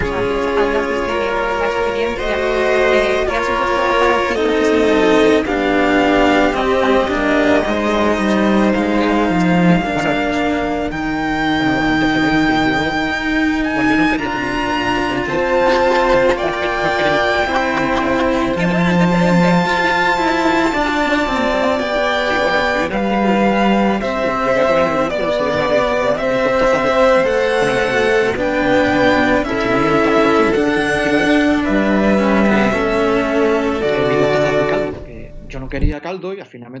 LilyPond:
<<
  \new Staff \with { instrumentName = "violin" } { \time 4/4 \tempo 4 = 55 cis''2 dis''4 cis''4 | dis''4 f''4 dis''2 | f''2 g''2~ | g''8 gis''8 ais''4 a''4 g''4~ |
g''4 a''2. | g''4 f''4 e''4 d''4 | e''4 fis''4 g''4 e''4 | fis''4 e''2 d''4 | }
  \new Staff \with { instrumentName = "violin" } { \time 4/4 gis'4 ais'4 c''4 ais'4 | a'4 g'2 c''4~ | c''4 ais'2.~ | ais'2 c''4 d''4 |
c''2. d''4~ | d''4 b'4 c''4 d''4 | c''2 b'4 a'4~ | a'4 b'4 a'2 | }
  \new Staff \with { instrumentName = "cello" } { \time 4/4 f'2 fis'4 f'4 | dis'4 d'4 c'8 d'8 dis'4~ | dis'4 d'4 dis'2~ | dis'4 f'2. |
e'4 f'2. | g'1~ | g'4 a'4 d'4 e'4 | d'4. cis'16 b16 cis'4 fis'4 | }
  \new Staff \with { instrumentName = "cello" } { \time 4/4 cis'4 ais4 a4 ais4 | c'4 b4 c'8 ais8 gis8 g8 | gis8 f8 ais4 dis2 | dis'4 d'4 c'4 ais4 |
c'4 f4 f'8 e'8 d'8 c'8 | b4 g4 c'4 b4 | c'4 a4 b4 cis'4 | d'4 g4 a4 d4 | }
>>